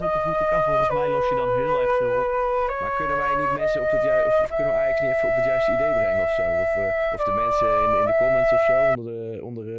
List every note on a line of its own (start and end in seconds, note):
0.00 0.90 D#5
0.90 2.68 B4
2.68 3.57 C#5
3.57 4.47 D#5
4.50 7.18 E5
7.18 8.06 D5
8.06 8.95 E5